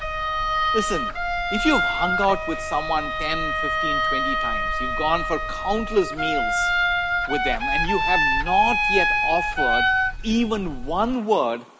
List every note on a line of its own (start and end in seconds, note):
0.00 1.12 D#5
1.14 2.26 F5
2.27 6.17 D#5
6.17 7.28 F5
7.28 7.56 F#5
7.60 7.87 G#5
7.87 8.43 A5
8.45 9.56 G#5
9.56 10.12 F#5